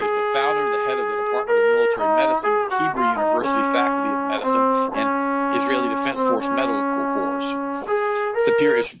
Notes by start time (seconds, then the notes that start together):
0.00 G#4
1.47 A#4
1.99 D#4
2.43 G#4
2.70 F#4
2.96 F4
3.16 D#4
3.42 C#4
4.42 C4
4.94 C#4
6.15 C4
6.38 C#4
7.87 G#4
8.34 A#4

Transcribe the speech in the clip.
is the founder, the head of the Department of Military Medicine of the Hebrew University Faculty of Medicine and Israeli Defense Force Medical Corps. Sapir is